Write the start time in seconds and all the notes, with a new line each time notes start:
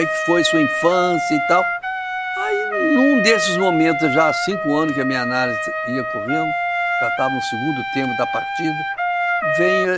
0.00 D#5
0.90 F5
1.82 F#5
2.71 D#5
3.59 F5
4.50 D#5
6.28 F5
7.16 G5
8.97 F5
9.41 D#5